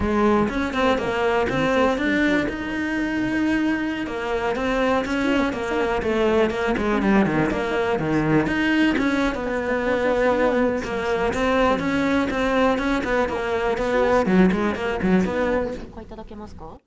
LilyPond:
\new Staff \with { instrumentName = "cello" } { \time 4/4 \tempo 4 = 122 gis4 cis'8 c'8 ais4 c'4 | d'4 dis'2.~ | dis'16 ais4 c'4 cis'4 ais8.~ | ais16 a4 ais8 gis8 g8 dis8 ais8.~ |
ais16 dis4 dis'4 cis'8. b4~ | b2 ais4 c'4 | cis'4 c'4 cis'8 b8 ais4 | b4 fis8 gis8 ais8 fis8 b4 | }